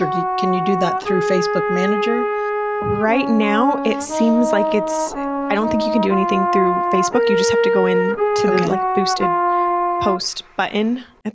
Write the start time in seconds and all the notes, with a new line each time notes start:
0.00 F#4
1.04 G#4
3.07 C#4
4.09 D#4
5.14 C#4
5.61 D#4
6.09 F4
7.12 A#4
8.17 G#4
8.69 F#4
9.19 F4